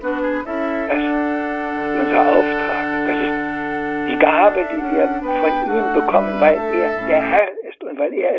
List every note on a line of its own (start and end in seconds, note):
0.00 0.43 B3
0.00 0.44 D4
0.00 0.21 F#4
0.00 0.45 B4
0.21 0.43 G#4
0.45 0.89 C#4
0.45 0.88 E4
0.45 5.22 A4
0.45 0.89 E5
0.89 6.98 D4
0.89 1.74 D4
0.89 4.59 F#5
1.74 4.35 D3
4.36 4.79 D4
4.59 4.78 E5
4.78 5.21 C#4
4.78 5.21 F#5
5.21 5.64 B3
5.21 5.65 B4
5.21 5.67 G5
5.65 6.10 A3
5.65 6.09 F#4
5.65 6.10 F#5
6.10 6.54 G3
6.10 6.54 B4
6.10 7.39 E5
6.54 6.94 A3
6.54 7.19 A4
6.94 7.37 A2
6.94 7.39 C#4
7.20 7.39 G4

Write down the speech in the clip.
Das ist unser Auftrag. Das ist die Gabe, die wir von ihm bekommen, weil er der Herr ist und weil er